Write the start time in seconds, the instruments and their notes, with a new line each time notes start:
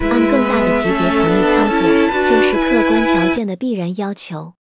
0.00 cello G#3, viola E4, violin B4 E5
0.42 viola B3
0.82 cello A3, viola C#4, violin A4
1.27 cello B3, viola D4
1.67 cello C#4, viola E4, violin A5
2.08 cello D4, viola F#4, violin B4
2.52 cello E4, viola E4, violin G#5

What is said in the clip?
按更大的级别同意操作，就是客观条件的必然要求。